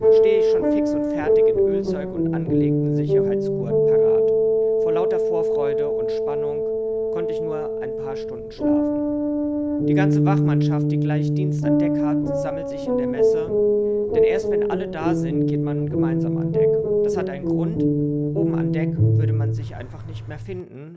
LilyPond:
\new Staff \with { instrumentName = "tuba" } { \time 4/4 \tempo 4 = 98 a4 d'4 a8 g8 fis8 e8 | d4 g4 a2~ | a1~ | a2 d'2 |
d2. d'4 | cis'4 b8 a8 gis4 a8 gis8 | fis8 e8 d4 e4 a8 gis8 | fis8 e8 d4 e4 a,4 | }